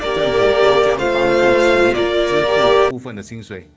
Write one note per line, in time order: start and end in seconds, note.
0.00 0.97 A#3
0.00 0.99 G4
0.00 0.97 A#4
0.00 0.97 D5
0.97 1.94 A3
0.97 2.44 F4
0.97 1.94 C5
0.97 1.93 F5
1.93 2.91 A#3
1.93 2.91 A#4
1.93 2.90 D5
2.47 2.91 G4